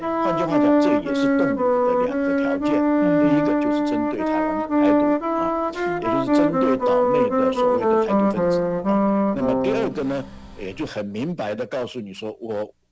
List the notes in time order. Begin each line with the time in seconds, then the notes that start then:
0.00 E4
0.49 D4
1.04 C#4
1.56 B3
2.08 C#4
2.59 D4
4.16 D#4
4.68 D4
5.20 E4
5.74 F4
6.01 E4
6.26 D4
6.51 C4
6.78 B3
7.29 C4
7.53 B3
7.79 A3
8.07 G3
8.35 F3
8.83 G3
9.38 C3